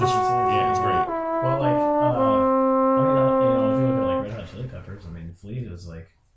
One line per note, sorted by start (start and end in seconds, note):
0.00 1.07 F#4
1.07 1.60 E4
1.60 2.13 D4
2.13 4.28 C4